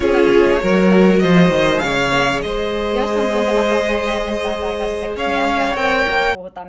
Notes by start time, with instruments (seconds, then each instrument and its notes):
0.00 cello C#4, viola F4, violin G#4 C#5
0.60 cello F#3, viola F#4, violin A#4
1.19 cello F3, violin C5 D#5
1.49 cello D#3
1.79 cello C#3, viola G#4, violin C#5 F5
2.42 cello G#3, violin C5 D#5
5.15 cello C#4, violin C#5 F5
5.75 cello C4, viola A#4, violin G5
6.07 cello A#3